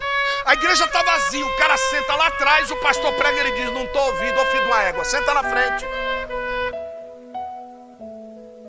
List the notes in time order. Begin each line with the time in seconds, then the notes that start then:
0.00 C#5
0.48 D#5
0.90 C#5
1.32 C5
2.24 C#5
2.67 B4
4.06 C5
4.93 B4
5.41 G4
5.81 C5
6.29 B4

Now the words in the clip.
A igreja está vazia, o cara senta lá atrás, o pastor prega e ele diz: Não estou ouvindo, ô filho de uma égua, senta na frente.